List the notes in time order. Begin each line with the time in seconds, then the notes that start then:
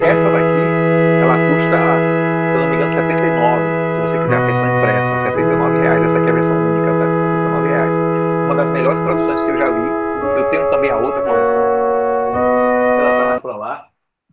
0.00 E3 G#4 B4 E5
4.27 B2 F#4 D#5
5.34 E3 G#4 E5
9.09 E4
10.19 C#4 C#5
11.25 A#3 F#4
12.33 B3 B4 D#5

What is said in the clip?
Essa daqui, ela custa, se eu não me engano, 79. Se você quiser a versão impressa, 79 reais. Essa aqui é a versão única, tá? 79 reais. Uma das melhores traduções que eu já li. Eu tenho também a outra coleção. Ela está mais para lá